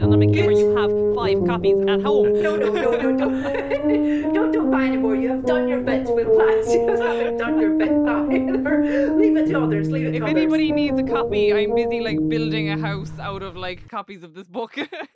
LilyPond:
\new Staff \with { instrumentName = "tuba" } { \time 4/4 \tempo 4 = 149 gis,4 gis2 g8 f8 | g4 gis2 ais8 c'8~ | c'8 cis'4 d'4 dis'4 c'8~ | c'4. b4 c'8 ais8 a8~ |
a8 ais2 dis'4 d'8~ | d'8 c'4 d'4 dis'4 dis8~ | dis4. dis'4 d'8 c'8 ais8 | gis4 ais4 dis2 | }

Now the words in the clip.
And I'm like, Emer, you have five copies at home. No, no, no, no, don't, don't, don't buy anymore. You have done your bit, Will Class. You haven't done your bit. Either. Leave it to others. Leave it. If to anybody needs a copy, I'm busy like building a house out of like copies of this book.